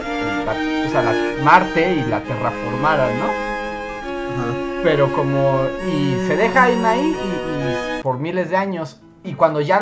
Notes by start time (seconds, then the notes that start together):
0.00 A#3 D4 A#4 F5
0.47 D#4 G5
0.90 D4 F4 G#5
1.34 D#4 G5
1.84 D#3
2.23 G#3 C5 G#5
4.01 C#4 F4 C#5
5.78 F#3 F#4 A#5
7.14 B3 D#5
7.59 F4 G#5
7.83 D#4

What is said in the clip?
la, o sea, la Marte y la terraformaran, ¿no? Ajá. Pero como, y se dejan ahí y, y por miles de años, y cuando ya